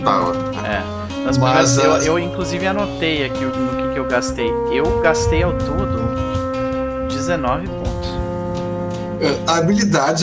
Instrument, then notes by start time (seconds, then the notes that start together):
bassoon
0.00 C4
0.54 G#3
1.08 C#4
2.17 C#3
3.26 C4
4.37 A#3
5.45 C4
7.65 F3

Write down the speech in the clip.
tava. É. Nas Mas, primeiras, eu, eu, inclusive anotei aqui no que, que eu gastei. Eu gastei ao todo 19 pontos. Uh, Habilidades